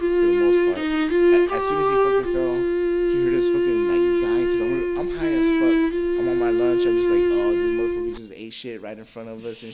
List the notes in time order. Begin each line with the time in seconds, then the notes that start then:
0.00 F4
0.75 D#4
1.10 F4
1.49 G4
2.23 F4
5.20 E4
5.91 F4